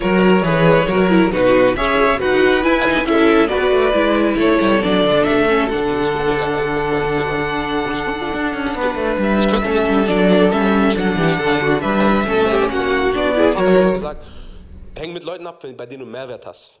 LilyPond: <<
  \new Staff \with { instrumentName = "violin" } { \time 4/4 \tempo 4 = 137 cis''2. b'4 | e''4 fis''4 gis''4 e''4 | d''2 cis''4 d''4 | e''4 fis''2.~ |
fis''1~ | fis''4 e''2 d''4 | e''4 fis''2 e''4~ | e''4 fis''4 d''4 cis''4 | }
  \new Staff \with { instrumentName = "violin" } { \time 4/4 ais'4 b'4 ais'4 fis'4 | cis''4 b'2 a'4 | b'2 a'2~ | a'1~ |
a'1 | b'2 a'2~ | a'4. g'8 a'8 fis'8 b'4 | a'8 g'8 fis'4. gis'8 ais'4 | }
  \new Staff \with { instrumentName = "viola" } { \time 4/4 fis'4 gis'4 fis'8 e'8 dis'4 | gis'4 fis'4 e'8 dis'8 e'4 | fis'4 e'2 d'4~ | d'8 cis'8 d'2.~ |
d'1~ | d'2 cis'4 d'4 | cis'4 d'2. | cis'2 d'8 e'8 fis'4 | }
  \new Staff \with { instrumentName = "cello" } { \time 4/4 fis4 e4 fis4 b,4 | cis'4 dis'4 e'4 cis'4 | b8 a8 gis4 a8 g8 fis8 d8 | a4 d2.~ |
d2. d'8 cis'8 | b8 a8 g4 a8 g8 fis4 | g4 fis8 e8 d4 g4 | a4 ais4 b4 fis4 | }
>>